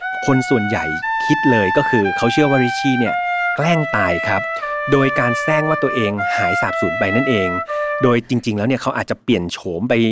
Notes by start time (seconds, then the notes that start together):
0.00 F#5
1.01 A5
2.03 G5
3.05 F5
3.60 E5
4.61 D5
6.17 F5
6.65 E5
7.67 D5